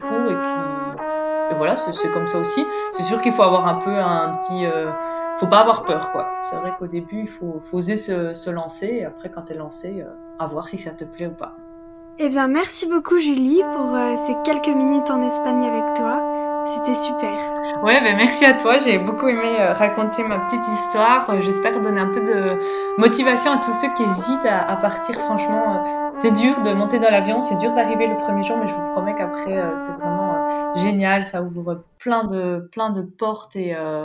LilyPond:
\new Staff \with { instrumentName = "trombone" } { \time 4/4 \tempo 4 = 62 cis'4 dis'4 gis'4 fis'4~ | fis'4 e'4 fis'4 e'4~ | e'1~ | e'2 d'2~ |
d'1 | e'4 f'4 g'2 | f'4 e'4 d'4 cis'4 | d'2~ d'8 cis'8 d'4 | }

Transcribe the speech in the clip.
pour et qui et voilà c'est comme ça aussi. C'est sûr qu'il faut avoir un peu un petit euh... faut pas avoir peur quoi. C'est vrai qu'au début il faut, oser se, lancer et après quand tu es lancé euh, à voir si ça te plaît ou pas. Eh bien merci beaucoup Julie pour euh, ces quelques minutes en Espagne avec toi. C'était super. Ouais, ben merci à toi. J'ai beaucoup aimé euh, raconter ma petite histoire. Euh, j'espère donner un peu de motivation à tous ceux qui hésitent à, à partir. Franchement, euh, c'est dur de monter dans l'avion, c'est dur d'arriver le premier jour, mais je vous promets qu'après c'est vraiment génial. Ça ouvre plein de plein de portes et,